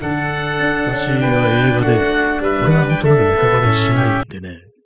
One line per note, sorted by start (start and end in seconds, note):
0.00 0.59 D3
0.00 3.33 D4
0.00 1.21 A4
0.00 1.20 F#5
0.59 0.89 D4
0.89 1.20 C#4
1.20 1.83 B3
1.20 1.82 B4
1.20 1.81 G5
1.81 2.40 A3
1.81 2.42 F#4
1.81 2.41 F#5
2.40 3.00 G3
2.40 3.03 B4
2.40 2.69 E5
2.69 2.84 F#5
2.89 3.04 G5
3.02 3.62 A3
3.02 3.94 A4
3.02 4.23 E5
3.36 3.63 B3
3.63 4.23 A2
3.63 4.23 C#4
3.96 4.23 G4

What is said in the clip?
私が映画で、これは本当なんかネタバレしないでね、